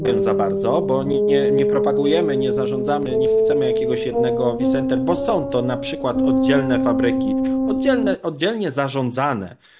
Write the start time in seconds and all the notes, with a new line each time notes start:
0.00 G3
1.04 G#3
3.08 A3
4.11 A#3
4.59 C4
5.10 C#4
6.13 C4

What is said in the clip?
za bardzo, bo nie, nie propagujemy, nie zarządzamy, nie chcemy jakiegoś jednego vCenter, bo są to na przykład oddzielne fabryki, oddzielne, oddzielnie zarządzane